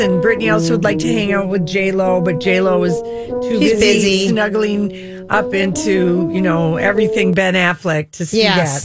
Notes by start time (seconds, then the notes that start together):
0.00 B3
0.41 E3
0.84 D#3
1.01 E3
1.25 F#3
2.04 B3
2.44 A#3
2.63 G#3
2.86 A#3
3.29 B3
3.69 G#3
4.08 F#3
5.33 B3
5.52 C#4
5.74 D#4
5.94 B3
6.14 E4
6.33 D#4
6.52 C#4
6.72 B3
6.93 A3